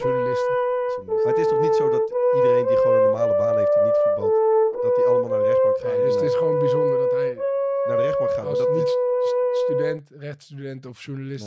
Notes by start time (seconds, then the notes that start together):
0.00 B4
1.08 A4
2.11 B4
2.63 C5
3.17 D5
4.20 A4
4.74 B4
5.26 C5
5.81 B4
7.36 C#5
8.42 B4